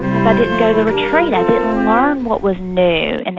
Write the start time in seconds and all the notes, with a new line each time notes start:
0.00 C3 G3 C5
0.06 E4
0.44 F3 A3 F4
0.68 E4
0.87 G3 A#3 D4 A#4
1.11 E4
1.32 A3 C4 F4 A4
1.53 A#3
1.73 C4 G4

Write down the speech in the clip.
because I didn't go to the retreat. I didn't learn what was new and